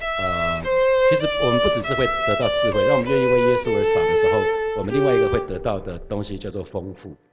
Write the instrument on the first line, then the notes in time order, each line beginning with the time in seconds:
violin
0.00 E5
0.64 C5
1.20 D5
1.83 E5
2.42 D5
2.72 C5
3.05 B4
3.64 A4
4.89 G4